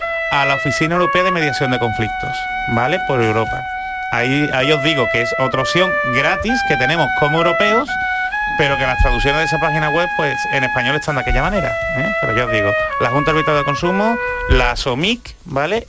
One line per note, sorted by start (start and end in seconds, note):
0.00 0.91 E5
0.92 1.38 C#5
1.39 4.60 F#5
4.60 5.52 E5
5.52 6.44 D5
6.47 6.93 G5
6.95 7.36 F#5
7.36 7.82 E5
7.87 8.31 F#5
8.31 11.07 G#5
11.07 11.53 F#5
11.54 12.46 E5
12.46 12.89 D#5
12.89 13.81 C#5
13.83 14.75 B4